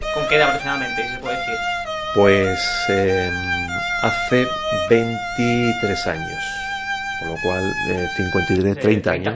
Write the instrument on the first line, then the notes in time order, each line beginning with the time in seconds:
violin
0.02 D#5
0.29 F5
0.59 G5
1.24 F5
1.85 D#5
2.43 F5
3.08 G5
3.68 F5
4.29 D#5
4.90 F5
6.13 G5
7.35 G#5
7.96 G5